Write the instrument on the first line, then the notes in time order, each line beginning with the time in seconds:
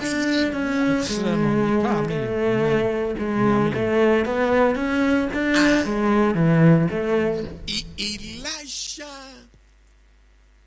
cello
0.00 D4
0.52 C#4
1.08 G#3
2.09 A3
3.18 G#3
3.74 A3
4.25 B3
4.75 C#4
5.33 D4
5.85 G#3
6.34 E3
6.90 A3